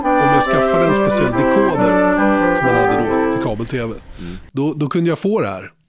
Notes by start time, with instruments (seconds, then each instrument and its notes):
0.00 bassoon B3, clarinet D4, oboe D5, flute G5
0.44 bassoon C4, clarinet G4, flute E5
0.66 oboe C5
0.86 bassoon G3, flute D5
1.09 clarinet F4, oboe B4
1.30 bassoon C3, clarinet E4, oboe G4, flute C5
1.73 bassoon F#3, clarinet D4, oboe A4, flute D5
2.16 bassoon G3, oboe G4, flute B4
2.39 bassoon F3
2.60 bassoon E3, clarinet B3, flute G4
2.86 bassoon D3
3.01 bassoon C3, clarinet E4, flute A4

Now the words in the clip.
om jag skaffade en speciell dekoder som man hade då till kabel-tv, då, då kunde jag få det här.